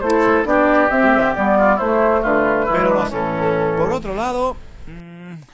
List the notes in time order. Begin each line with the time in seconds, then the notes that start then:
0.00 A3 E4 A4 C5
0.44 B3 D4 G4 D5
0.90 C4 E5
1.35 G3 B3 D5
1.58 F4
1.75 A3 E4 C5
1.82 A3
2.22 D3 F4 B4
2.65 E3 G#3 E4
2.89 D4
3.09 A2 E3 C#4 A4